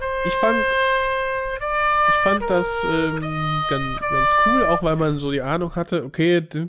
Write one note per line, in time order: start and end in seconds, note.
0.00 1.60 C5
1.60 2.40 D5
2.40 3.20 A#4
3.21 4.01 D#5
4.01 4.81 D5